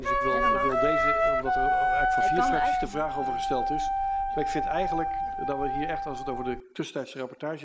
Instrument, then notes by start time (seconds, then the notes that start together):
flute
0.04 C#5
0.70 E5
1.44 F#5
2.86 G5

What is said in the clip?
Dus ik wil, ja, ik wil deze, omdat er eigenlijk van vier fracties de vraag over gesteld is. Maar ik vind eigenlijk dat we hier echt, als we het over de tussentijdse rapportage